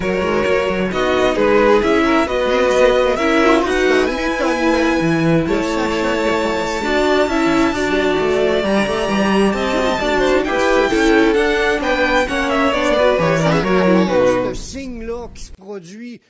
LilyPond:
<<
  \new Staff \with { instrumentName = "violin" } { \time 4/4 \tempo 4 = 132 cis''2 dis''4 b'4 | e''4 dis''2 e''4 | fis''4 gis''2. | a''1~ |
a''2. ais''4~ | ais''4 a''2 g''4~ | g''4 fis''4 g''4 fis''8 e''8 | d''4 cis''8 d''16 e''16 cis''4 b'4 | }
  \new Staff \with { instrumentName = "violin" } { \time 4/4 ais'2 fis'4 gis'4~ | gis'8 ais'8 b'2 ais'4 | b'1 | cis''2. d''4 |
e''4 d''2.~ | d''4 dis''4 d''8 c''8 b'4 | a'2 b'4 cis''4~ | cis''8 b'4 ais'16 gis'16 ais'4 fis'4 | }
  \new Staff \with { instrumentName = "viola" } { \time 4/4 fis'2 dis'2 | e'4 fis'2 e'4 | fis'4 e'2.~ | e'2. fis'4 |
e'4 fis'2 g'4~ | g'2 fis'4 g'4 | e'4 d'2 cis'4 | d'8 fis'8 g'8 cis'8 fis'8 e'8 dis'4 | }
  \new Staff \with { instrumentName = "cello" } { \time 4/4 fis8 gis8 ais8 fis8 b4 gis4 | cis'4 b2 cis'4 | dis'4 e'2 e4 | a2. d'4 |
cis'4 d'4 a4 g8 a8 | g4 c'4 d'4 e'4 | cis'4 d'4 b4 ais4 | b4 e4 fis4 b,4 | }
>>